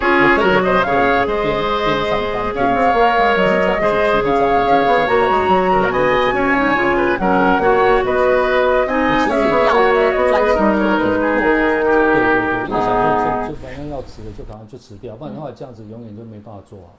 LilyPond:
<<
  \new Staff \with { instrumentName = "flute" } { \time 4/4 \tempo 4 = 142 cis''4. dis''8 f''4 dis''4~ | dis''2 f''2 | dis''2 f''2 | ais''2 gis''2~ |
gis''4 fis''2 dis''4~ | dis''4 gis''4 e''4 fis''8 e''8 | dis''4. cis''8 b'4 ais'4~ | ais'2 gis'2 | }
  \new Staff \with { instrumentName = "oboe" } { \time 4/4 gis'4 ais'8 c''8 cis''4 c''4~ | c''2 cis''2~ | cis''4 c''4 cis''2~ | cis''4. ais'8 dis''4 cis''4~ |
cis''8 b'8 ais'4 cis''4 b'4~ | b'4 dis''4 cis''2~ | cis''8 b'8 ais'4. gis'4. | g'2 dis'2 | }
  \new Staff \with { instrumentName = "clarinet" } { \time 4/4 f'4 fis'4 gis'2~ | gis'2. ais'4~ | ais'4 gis'2. | fis'2.~ fis'8 dis'8 |
f'4 cis'4 fis'2~ | fis'4 dis'4 gis'4 fis'4~ | fis'8 gis'8 dis'2.~ | dis'2 b2 | }
  \new Staff \with { instrumentName = "bassoon" } { \time 4/4 cis'4 fis4 cis4 gis4~ | gis2 cis'8 c'8 ais8 gis8 | fis4 gis4 cis4 cis'8 b8 | ais8 gis8 fis4 b4 cis'4 |
cis4 fis4 ais4 b4~ | b4 c'4 cis'8 b8 ais4 | b4 g4 gis4 dis4~ | dis2 gis,2 | }
>>